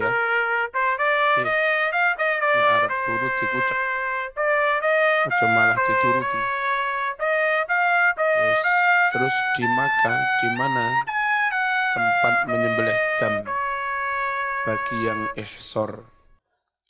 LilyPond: \new Staff \with { instrumentName = "trumpet" } { \time 4/4 \tempo 4 = 125 ais'4. c''8 d''4 dis''4 | f''8 dis''8 d''4 c''2~ | c''4 d''4 dis''4 f''4 | c''4 cis''2 dis''4 |
f''4 dis''4 f''4 fis''4 | a''4 fis''4 ais''4 gis''4 | fis''4 f''4 dis''2 | cis''1 | }